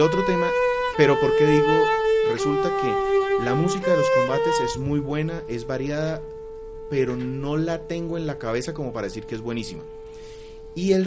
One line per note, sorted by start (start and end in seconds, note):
0.00 0.94 B4
0.94 2.36 A4
2.37 3.80 G4
3.82 4.29 C5
4.29 4.76 A#4
4.76 10.95 A4